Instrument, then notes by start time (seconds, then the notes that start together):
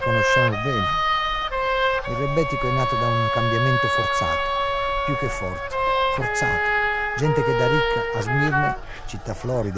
oboe
0.00 C5
0.51 D#5
1.50 C5
2.03 C#5
5.71 C5
6.20 G#4
7.23 A#4
8.26 G#4
8.50 F#4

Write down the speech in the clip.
conosciamo bene. Il rebetico è nato da un cambiamento forzato, più che forte, forzato. Gente che da ricca a Smirne, città florida